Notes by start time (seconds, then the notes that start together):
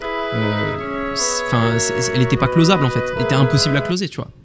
0.00 E4 G#4 B4 E5
0.40 D#4
0.79 C#4 C#5
1.17 B3
1.58 A#3 F#4
2.35 B3 B4 D#5
3.14 A#3 G#4 E5
3.53 G#3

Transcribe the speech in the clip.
enfin elle n'était pas closable en fait, elle était impossible à closer tu vois.